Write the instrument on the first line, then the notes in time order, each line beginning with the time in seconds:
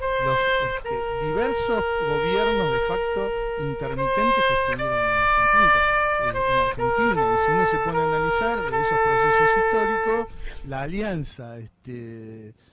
oboe
0.00 C5
0.84 A#4
3.97 C5
4.78 D5
6.33 C5
6.78 A#4
7.15 A4
7.92 A#4
8.71 A4